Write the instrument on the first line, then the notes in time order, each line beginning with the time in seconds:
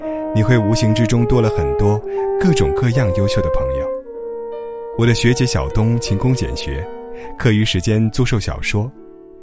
horn
0.00 D#4
1.14 G#4
2.01 G4
2.91 C5
4.05 A#4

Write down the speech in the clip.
你会无形之中多了很多各种各样优秀的朋友。我的学姐小东勤工俭学，课余时间租售小说。